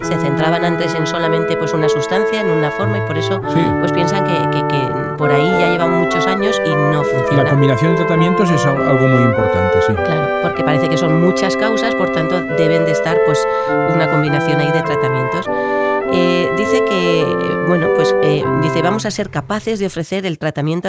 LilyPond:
<<
  \new Staff \with { instrumentName = "trumpet" } { \time 4/4 \tempo 4 = 101 b'2. cis''4~ | cis''4.~ cis''16 a'2~ a'16~ | a'8. f''4 e''4 d''4 e''16~ | e''16 d''8 c''4. d''8 e''4 fis''16~ |
fis''8. g''4 e''2~ e''16~ | e''2. f''4 | g''4 c''4 d''4 e''4~ | e''4 d''2 c''4 | }
  \new Staff \with { instrumentName = "horn" } { \time 4/4 gis'2 b'4 a'4~ | a'4~ a'16 g'8 fis'2~ fis'16~ | fis'8. a'4 g'8 a'8 b'4~ b'16~ | b'8. a'4. b'8 c''4~ c''16~ |
c''8. d''4 c''2~ c''16~ | c''4 d''4 c''2 | b'4 a'4 g'2 | a'2 g'2 | }
  \new Staff \with { instrumentName = "trombone" } { \time 4/4 e'1~ | e'4.~ e'16 d'2~ d'16~ | d'8. c'8 d'8 e'8 fis'8 g'8 f'8 e'16~ | e'4.~ e'16 f'4 g'4 a'16~ |
a'8. g'2.~ g'16~ | g'4 b'4 a'2 | e'2 d'4 c'4~ | c'2 b4 e'4 | }
  \new Staff \with { instrumentName = "tuba" } { \time 4/4 e2 gis4 a4~ | a8. a,4 d2~ d16~ | d8. a8 b8 c'4 g4 gis16~ | gis8. a8 g8 f4 c'4 b16~ |
b16 a8 b4 c'2~ c'16~ | c'4 gis4 a4 d4 | e4 a4 b4 c'4 | a4 f4 g4 c4 | }
>>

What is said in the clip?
Se centraban antes en solamente pues una sustancia, en una forma, y por eso pues piensan que, por ahí ya llevan muchos años y no funciona. La combinación de tratamientos es algo muy importante, sí. Claro, porque parece que son muchas causas, por tanto deben de estar pues una combinación ahí de tratamientos. Eh, dice que, bueno, pues eh, dice, vamos a ser capaces de ofrecer el tratamiento